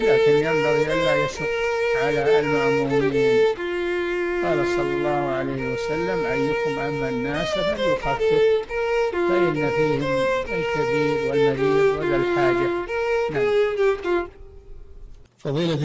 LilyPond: \new Staff \with { instrumentName = "violin" } { \time 4/4 \tempo 4 = 135 a'4 ais'4 c''4 ais'4~ | ais'4 a'8 ais'4 a'16 g'16 a'4 | f'1~ | f'8 ais'2.~ ais'8~ |
ais'8 dis''8 d''8 c''8 ais'8 a'4 ais'8~ | ais'8 f'4 ais'4 c''4 ais'8~ | ais'4. a'8 g'4 f'4~ | f'4 ais'4 gis'4 g'8 f'8 | }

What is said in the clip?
لكن ينبغي ألا يشق على المأمومين. قال صلى الله عليه وسلم أيكم أما الناس فليخفف فإن فيهم الكبير والمريض وذا الحاجة. نعم. فضيلة